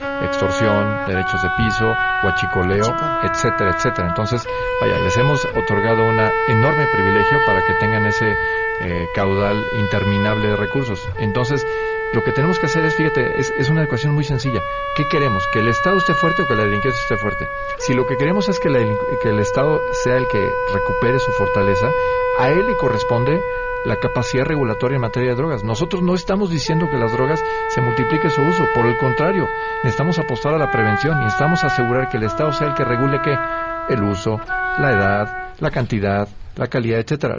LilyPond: \new Staff \with { instrumentName = "oboe" } { \time 4/4 \tempo 4 = 54 cis'4 fis'4. e'4. | b'4 a'2. | b'2 a'2~ | a'4 cis''2. |
b'1~ | b'1 | a'2.~ a'8 g'8 | fis'4 e'2 fis'4 | }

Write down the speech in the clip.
extorsión, derechos de piso, huachicoleo, etcétera, etcétera. Entonces, vaya, les hemos otorgado un enorme privilegio para que tengan ese eh, caudal interminable de recursos. Entonces, lo que tenemos que hacer es, fíjate, es, una ecuación muy sencilla. ¿Qué queremos? ¿Que el Estado esté fuerte o que la delincuencia esté fuerte? Si lo que queremos es que, que el Estado sea el que recupere su fortaleza, a él le corresponde la capacidad regulatoria en materia de drogas. Nosotros no estamos diciendo que las drogas se multiplique su uso, por el contrario, necesitamos apostar a la prevención y necesitamos asegurar que el Estado sea el que regule qué? El uso, la edad, la cantidad, la calidad, etcétera.